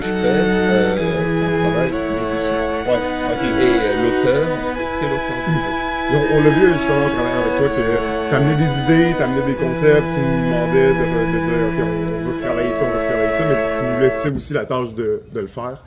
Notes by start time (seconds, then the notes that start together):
0.00 F#3 D#4 A4 F#5
0.95 E3 E4 G#4 G#5
1.90 A3 C#5 F#5
2.85 B3 D#4 B4
3.34 C#4 E4
3.81 D#4 F#4
4.31 B3 D#4
4.74 E4 G#5
4.80 E4
6.21 D#4
6.67 C#4 C#5
7.16 B3
7.61 A3 F#5
8.58 B3 D#4 B4
9.56 E3 E4 G#5
12.38 A3 C#5 E5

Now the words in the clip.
je fais euh, c'est un travail d'édition Ouais, ok. et euh, l'auteur c'est l'auteur du jeu Et on, on l'a vu justement en travaillant avec toi que t'amenais des idées, t'amenais des concepts, tu nous demandais de, de dire ok on, on veut retravailler ça, on veut retravailler ça, mais tu nous laissais aussi la tâche de, de le faire.